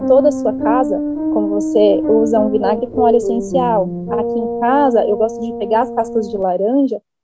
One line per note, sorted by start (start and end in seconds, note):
0.00 0.58 C4
0.59 1.15 D4
1.15 2.03 D#4
2.03 2.32 D4
2.35 2.61 C4
2.61 2.90 A#3
2.95 3.21 A3
3.21 3.50 G3
3.50 4.07 F3
4.07 6.40 A#3